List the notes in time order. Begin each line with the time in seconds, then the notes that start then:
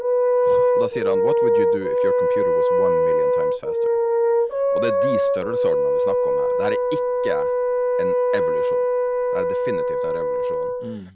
0.00 B4
0.92 A#4
1.80 B4
3.63 A#4
4.49 C#5
5.40 B4